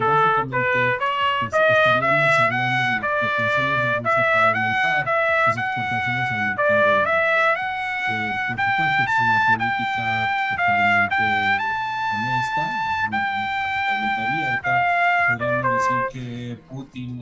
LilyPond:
\new Staff \with { instrumentName = "trumpet" } { \time 4/4 \tempo 4 = 119 a'4 b'4 cis''4 dis''4 | e''4 fis''4 d''2 | e''4 fis''4 e''4 fis''4~ | fis''4 d''4 e''4 fis''4~ |
fis''4 g''4 a''4 g''4~ | g''4 f''4 g''4 a''4~ | a''2 g''2~ | g''4 f''4. d''8 c''4 | }